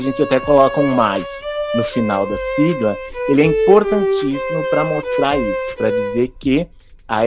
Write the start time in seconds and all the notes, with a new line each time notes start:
0.00 C#5
1.42 D5
1.90 C5
3.13 B4
3.39 A4
3.82 G4
4.32 C5
5.03 B4
5.28 C5
5.77 B4